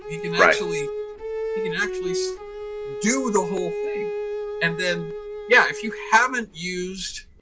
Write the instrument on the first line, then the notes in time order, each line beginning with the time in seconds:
viola
0.00 G#4
1.19 A4
1.78 F#4
2.36 G#4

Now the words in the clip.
He can Right. actually he can actually do the whole thing, and then yeah, if you haven't used